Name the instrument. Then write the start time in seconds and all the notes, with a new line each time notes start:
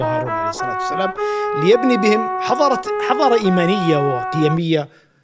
trombone
0.00 D#4
0.26 E4
0.58 F#4
1.16 G#4
1.71 F#4
2.85 G#4
3.44 F#4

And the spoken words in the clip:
وهارون عليه الصلاة والسلام ليبني بهم حضارة حضارة إيمانية وقيمية